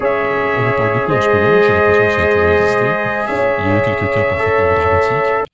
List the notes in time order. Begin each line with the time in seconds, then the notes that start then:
0.00 C#4 G#4 C#5 E5
1.08 G#3 C5 D#5
3.26 C#4 C#5 E5
4.38 A4